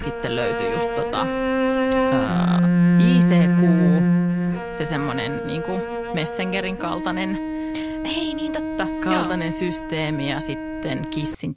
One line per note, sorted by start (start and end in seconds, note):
0.00 1.13 A#3
1.14 2.27 C4
2.27 4.54 F3
4.54 6.78 A#3
6.78 11.31 D#4